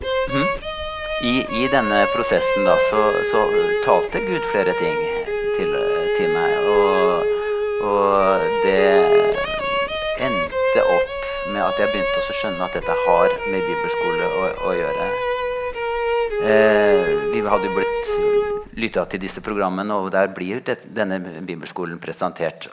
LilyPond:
\new Staff \with { instrumentName = "violin" } { \time 4/4 \tempo 4 = 103 c''8 cis''8 dis''4. cis''4. | c''4 gis'2 ais'4~ | ais'4 gis'2.~ | gis'2 ais'4 gis'4 |
cis''16 dis''16 cis''8 dis''8 cis''8 c''4 cis''4~ | cis''2 b'4 ais'4~ | ais'4 b'2 ais'4 | gis'2 ais'4 gis'4 | }